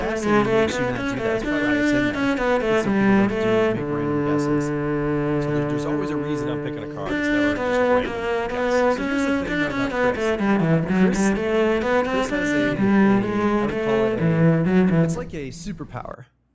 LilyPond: \new Staff \with { instrumentName = "cello" } { \time 4/4 \tempo 4 = 127 a8 gis8 a8 b8 cis'8 a8 d'4~ | d'8 cis'8 b8 a8 g4 a4 | d1~ | d2. d'4 |
b4 ais4 b4 cis'4 | d'8 cis'8 b8 a8 g8 e8 fis8 g8 | a4 b8 c'8 d'4 g4 | gis4 a4 e4 fis8 e8 | }